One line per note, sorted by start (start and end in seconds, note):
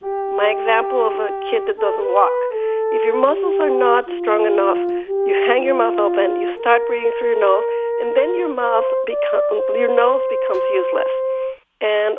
0.01 1.77 G4
1.77 2.01 A4
2.01 2.51 B4
2.51 3.26 A4
3.27 4.02 G4
4.06 5.06 F4
5.06 5.56 G4
5.56 6.56 F4
6.56 8.57 A#4
8.58 9.08 C5
9.10 9.55 D5
9.55 11.57 C5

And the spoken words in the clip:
My example of a kid that doesn't walk. If your muscles are not strong enough you hang your mouth open, you start breathing through your nose, and then your mouth become, your nose becomes useless. And